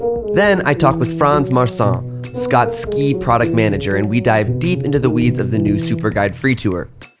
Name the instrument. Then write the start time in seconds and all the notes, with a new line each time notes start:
tuba
0.00 A#3
0.22 G#3
0.53 F#3
0.76 E3
1.31 F#3
1.82 B2
2.34 B3
2.62 A#3
2.85 G#3
3.12 F#3
3.39 E3
3.67 C#3
3.89 F#3
4.46 B2
4.71 C#3
5.00 D#3
5.25 B2
5.51 E3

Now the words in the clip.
Then I talked with Franz Marsan, Scott's ski product manager, and we dive deep into the weeds of the new Super Guide free tour.